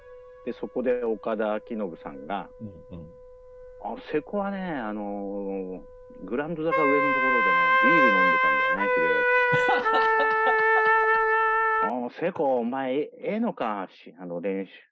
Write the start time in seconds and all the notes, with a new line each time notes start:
0.00 B4
6.71 C5
8.78 B4
9.83 A4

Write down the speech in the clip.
で、そこで岡田明信さんが、うんうん。あ、瀬古はね、あのーグランド坂上のところでね、ビール飲んでたんだよね、昼って。あ、瀬古、お前、えええのか、し、あの、練習、